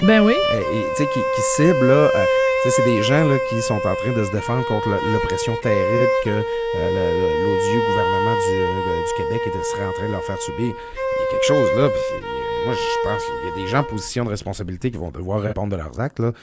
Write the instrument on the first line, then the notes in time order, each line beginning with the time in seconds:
violin
0.00 D5
0.60 C5
4.37 A#4
5.63 C5
6.24 A#4
10.95 C5
12.20 A#4